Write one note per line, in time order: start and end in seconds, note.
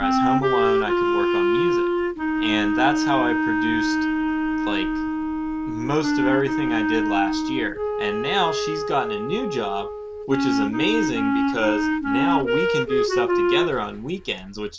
0.00 0.41 C4
0.41 0.84 G4
0.86 2.15 F4
2.15 6.00 D#4
6.00 6.43 D4
6.43 7.71 D#4
7.71 10.28 G#4
10.28 10.69 C#4
10.69 11.12 D#4
11.12 11.55 C#4
11.58 12.00 D#4
12.00 12.43 C#4
12.44 12.86 A#4
12.87 13.08 G#4
13.08 13.25 F#4
13.25 13.68 F4